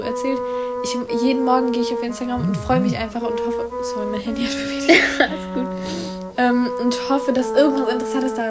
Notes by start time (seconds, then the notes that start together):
0.00 B3
1.07 A#3
2.07 G#3
3.19 A#3
3.69 B3
4.23 C#4
5.27 F#3
6.35 B3
7.38 A3